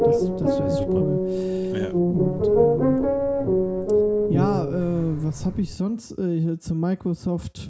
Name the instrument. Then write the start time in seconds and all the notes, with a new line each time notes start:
tuba
0.00 A#3
0.19 F#3
0.44 C#4
0.86 F#3
1.92 F3
2.17 F#3
2.39 G#3
2.55 A#3
2.79 C4
3.02 C#4
3.45 F#3
3.87 G#3
4.33 C#3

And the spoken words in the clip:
Das, Ja, das, das wäre wär echt super. cool. ja. Und ähm, ja, äh, was habe ich sonst äh, zu Microsoft?